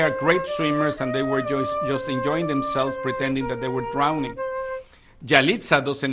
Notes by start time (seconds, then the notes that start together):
0.00 C5
0.47 D5
0.96 D#5
1.44 D5
1.92 C5
2.39 D5
2.85 C5
3.39 A#4
4.35 C5